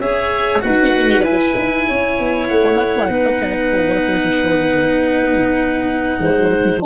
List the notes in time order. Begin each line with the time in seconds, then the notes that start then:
0.00 C#4 G#4 C#5 E5
0.60 D#4 F#4 B4 F#5
1.22 E4 G#5
1.55 D#4
1.88 C#4 C#5
2.19 B3
2.48 A3 F#5
3.08 B3 D#4 B4
6.20 G#3 C5